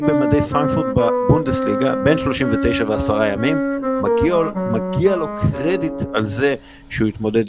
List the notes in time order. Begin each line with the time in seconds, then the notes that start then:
0.00 D4
0.50 C4
0.95 B3
1.44 C4
2.38 C#4
2.87 C#3
3.35 C#4
3.81 C4
4.04 A#3
4.28 G#3
4.54 F#3
5.03 G#3
5.50 C#3